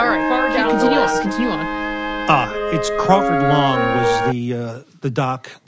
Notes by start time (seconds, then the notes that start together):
0.00 D#4 C5 G#5
0.61 D#3 A#4 G5
1.23 G#3 C5 G#5
2.49 G#4 D#5
3.09 C#4 C#5 F5
3.69 C4 A#4 G5
4.00 A#3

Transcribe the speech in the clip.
All right, far down. Continue the on. Continue on. Ah, it's Crawford Long was the uh, the doc